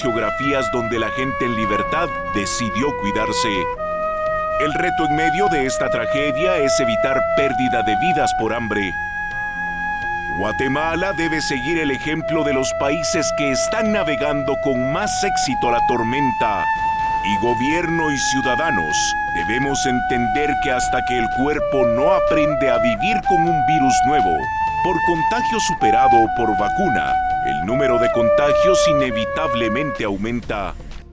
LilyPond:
\new Staff \with { instrumentName = "flute" } { \time 4/4 \tempo 4 = 64 e''4 cis''2 b'4 | dis''4 fis''4 dis''4 e''4 | fis''4 gis''2.~ | gis''4 e''2. |
fis''8 gis''8 a''2 gis''4~ | gis''4 fis''2 d''4 | e''8 fis''16 g''16 fis''4 a''4. g''8 | fis''4. e''8 d''4 cis''4 | }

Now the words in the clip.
geografías donde la gente en libertad decidió cuidarse. El reto en medio de esta tragedia es evitar pérdida de vidas por hambre. Guatemala debe seguir el ejemplo de los países que están navegando con más éxito la tormenta y gobierno y ciudadanos debemos entender que hasta que el cuerpo no aprende a vivir con un virus nuevo, por contagio superado o por vacuna, el número de contagios inevitablemente aumenta.